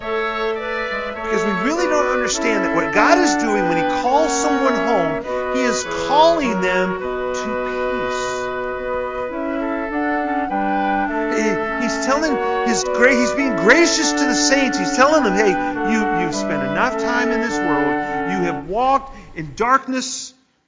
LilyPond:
<<
  \new Staff \with { instrumentName = "flute" } { \time 4/4 \tempo 4 = 103 e''2. d''4 | e''4 fis''4 g''4 fis''4 | e''4 dis''4 cis''2 | dis''1 |
e''4 fis''4 g''4 e''4~ | e''4 fis''4 d''4 e''4 | fis''2 g''4 fis''4 | e''2 fis''2 | }
  \new Staff \with { instrumentName = "oboe" } { \time 4/4 cis''4 d''4 cis''4 b'4 | a'2 b'4 cis''4~ | cis''4 b'2 ais'4 | b'1~ |
b'8 a'4. b'4 a'4~ | a'4 cis''4 b'4 a'4~ | a'2 b'4 fis'4 | b'4 a'2. | }
  \new Staff \with { instrumentName = "clarinet" } { \time 4/4 a'4 b'4 a'4 fis'4 | e'4 d'2 cis'4~ | cis'4 fis'4 gis'4 fis'4~ | fis'1 |
e'4 d'8 cis'8 d'2 | cis'4 fis'2 e'4 | d'1~ | d'4 cis'4 d'4 cis'4 | }
  \new Staff \with { instrumentName = "bassoon" } { \time 4/4 a4. gis8 a4 b4 | cis'4 d'4 b4 ais4~ | ais4 b4 e4 fis4 | b,2. b4 |
cis'4 d'4 g4 a4~ | a4 ais4 b4 cis'4 | d'4 cis'4 b4 a4 | g4 a4 d2 | }
>>